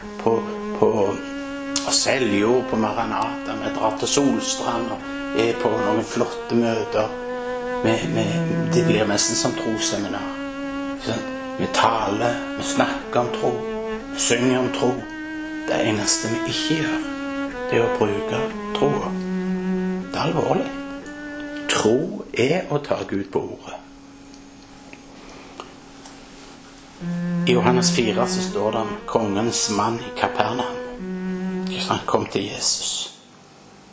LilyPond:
\new Staff \with { instrumentName = "cello" } { \time 4/4 \tempo 4 = 60 gis4 cis'4 c'4 cis'4 | c'4 cis'8 b8 ais4 b4 | e4 e'4 cis'4 c'4 | cis'4 a4 cis'4 dis'4 |
e'8 dis'8 cis'8 b8 a8 gis8 fis4 | cis'4 d'4 cis'2~ | cis'2. f4 | fis8 gis8 ais4 b4 fis4 | }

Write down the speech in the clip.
på, på Seljord, på Maranata. Vi drar til Solstrand og er på noen flotte møter. Vi, vi, det blir nesten som trosseminar. Vi taler, vi snakker om tro, vi synger om tro. Det eneste vi ikke gjør, det er å bruke troa. Det er alvorlig. Tro er å ta Gud på ordet. I Johannes 4 så står det om kongens mann i Kapernaum. Han kom til Jesus.